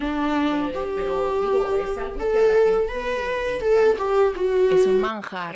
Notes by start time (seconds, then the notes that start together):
0.00 D4
0.74 G4
2.19 A4
2.88 B4
3.60 A4
3.98 G4
4.35 F#4